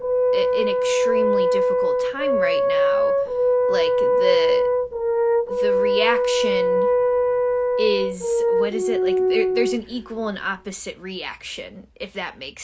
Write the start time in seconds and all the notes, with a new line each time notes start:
0.00 B4
2.17 C#5
3.26 B4
4.91 A#4
5.46 B4
8.20 A#4
8.70 F#4